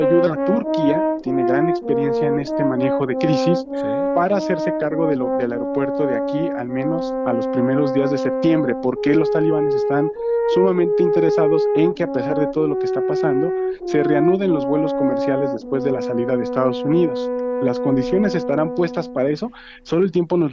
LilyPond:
\new Staff \with { instrumentName = "horn" } { \time 4/4 \tempo 4 = 99 c'8 cis'8 dis'4 f'4 ais4 | dis'8 cis'8 c'4 cis'4 dis'4 | cis'8 c'8 cis'2 c'4~ | c'2~ c'8. gis'4~ gis'16~ |
gis'8. ais'4 gis'2 cis'16~ | cis'8. fis'2 f'4 cis'16~ | cis'4.~ cis'16 b2~ b16~ | b1 | }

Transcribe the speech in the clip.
ayuda a Turquía, que tiene gran experiencia en este manejo de crisis, para hacerse cargo de lo, del aeropuerto de aquí al menos a los primeros días de septiembre, porque los talibanes están sumamente interesados en que a pesar de todo lo que está pasando, se reanuden los vuelos comerciales después de la salida de Estados Unidos las condiciones estarán puestas para eso, solo el tiempo nos